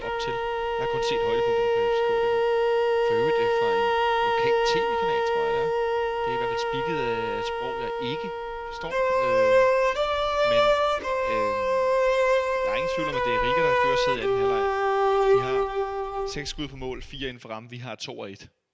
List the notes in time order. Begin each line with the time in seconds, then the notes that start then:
0.00 A#4
8.90 C5
9.95 D5
11.02 C5
13.12 B4
14.21 G4